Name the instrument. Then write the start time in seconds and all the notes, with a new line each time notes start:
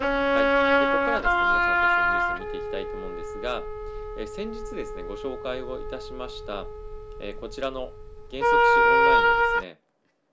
oboe
0.00 C#4
1.23 F4
2.39 G#4
8.41 A#4